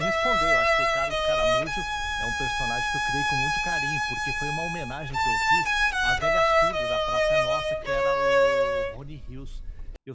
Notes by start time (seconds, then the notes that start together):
0.00 E5
1.10 D#5
1.66 G#5
5.13 A5
5.65 G#5
5.92 F#5
6.21 E5
6.73 D#5
7.85 C#5